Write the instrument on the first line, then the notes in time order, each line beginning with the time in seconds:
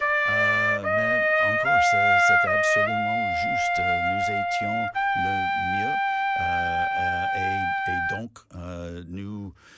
trumpet
0.00 D5
0.83 D#5
1.64 F5
2.47 D#5
2.86 F5
4.94 G5